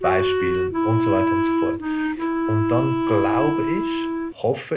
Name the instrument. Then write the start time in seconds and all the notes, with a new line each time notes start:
clarinet
0.00 F#4
0.71 E4
1.78 D#4
2.17 E4